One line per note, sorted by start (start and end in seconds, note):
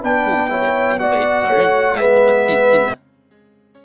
0.00 1.49 B3
0.00 0.48 D4
0.00 0.49 B4
0.00 0.99 G5
0.48 0.98 E4
0.48 0.99 C#5
0.98 1.97 F#4
0.98 1.47 D5
0.98 1.97 F#5
1.47 1.93 A3
1.47 1.96 C#5
1.93 2.92 G#3
1.93 2.94 B3
1.93 2.94 B4
1.93 2.94 E5